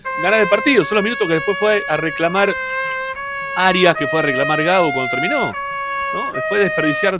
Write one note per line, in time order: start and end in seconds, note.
0.04 0.80 C5
0.80 2.35 C#5
2.35 3.14 C5
3.14 3.93 C#5
3.95 4.72 D#5
4.72 5.51 F5
5.52 6.31 C#5
6.33 7.11 D#5